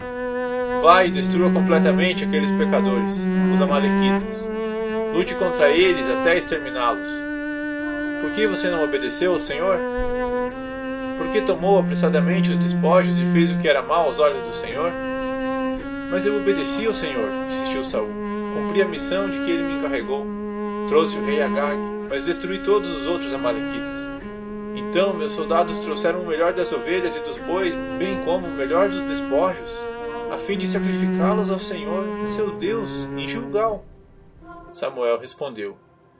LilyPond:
\new Staff \with { instrumentName = "cello" } { \time 4/4 \tempo 4 = 57 b4 fis4 g4 fis8 g8 | a4 b8 c'8 d'2~ | d'4 b4 c'4 f4~ | f4 ais4 c'4 cis'4 |
c'4 gis4 cis'4 gis4~ | gis4 cis'2 gis4~ | gis4 ais4 c'4 cis'4 | ais4 fis4 gis4 cis4 | }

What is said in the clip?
Vai e destrua completamente aqueles pecadores, os Amalequitas. Lute contra eles até exterminá-los. Por que você não obedeceu ao Senhor? Por que tomou apressadamente os despojos e fez o que era mal aos olhos do Senhor? Mas eu obedeci ao Senhor, insistiu Saul. Cumpri a missão de que ele me encarregou. Trouxe o rei Agag, mas destruí todos os outros amalequitas. Então meus soldados trouxeram o melhor das ovelhas e dos bois, bem como o melhor dos despojos, a fim de sacrificá-los ao Senhor, seu Deus, em Gilgal. Samuel respondeu: